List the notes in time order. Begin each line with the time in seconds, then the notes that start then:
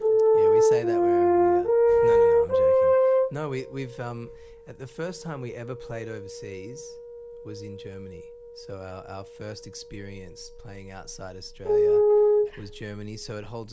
0.00 A4
0.82 F4
1.64 A#4
2.49 C5
3.31 A#4
11.65 G#4